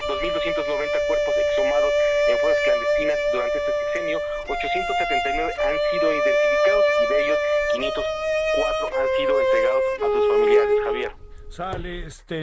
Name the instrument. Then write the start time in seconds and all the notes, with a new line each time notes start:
violin
0.00 D5
4.46 F5
5.57 D5
7.79 D#5
8.91 C5
9.97 G#4